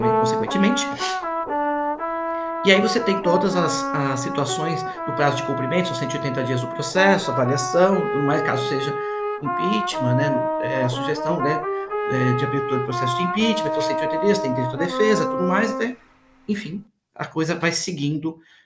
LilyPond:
\new Staff \with { instrumentName = "trombone" } { \time 4/4 \tempo 4 = 121 a4 cis'4 fis'8 e'8 d'4 | e'4. fis'8 e'8 d'8 cis'4~ | cis'4 fis'4 e'2~ | e'2 d'8 e'8 fis'4 |
gis'2. f'4 | dis'2 cis'8 dis'8 f'8 g'8 | gis'2 f'4 dis'4~ | dis'4.~ dis'16 cis'16 c'2 | }